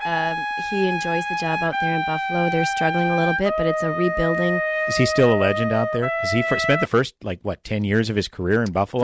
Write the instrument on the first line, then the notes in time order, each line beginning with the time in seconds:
trumpet
0.00 G#5
1.71 G5
3.44 D#5
6.01 E5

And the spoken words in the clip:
Um, he enjoys the job out there in Buffalo. They're struggling a little bit, but it's a rebuilding. Is he still a legend out there? Because he spent the first like what ten years of his career in Buffalo.